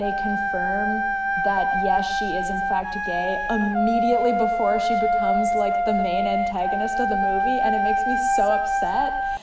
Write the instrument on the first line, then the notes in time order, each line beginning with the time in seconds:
flute
0.00 G5
2.81 G#5
3.73 F5
6.58 G5